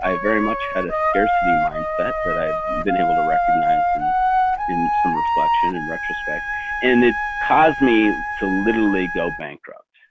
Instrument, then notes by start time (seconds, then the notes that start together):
flute
0.02 C#5
0.88 D#5
1.13 F5
1.70 D#5
2.86 F5
3.98 F#5
4.57 G#5
5.14 A#5
5.73 G#5